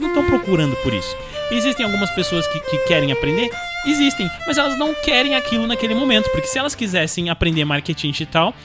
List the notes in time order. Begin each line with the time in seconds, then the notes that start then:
0.02 F4
0.43 C5
1.32 D5
1.76 F5
2.18 D5
2.63 C5
3.07 A#4
3.51 F5
4.39 E5
4.81 D5
5.70 C5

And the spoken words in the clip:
não estão procurando por isso. Existem algumas pessoas que, que querem aprender, existem, mas elas não querem aquilo naquele momento, porque se elas quisessem aprender marketing digital,